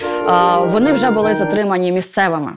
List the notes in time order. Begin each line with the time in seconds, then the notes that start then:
0.00 A#3 D4 F4 A#4
0.21 A3
0.38 G3 G4
0.60 D#4
0.78 D3 F4 A#4 F5
1.20 D#3 D#4 G5
1.39 D4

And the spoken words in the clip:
а, вони вже були затримані місцевими.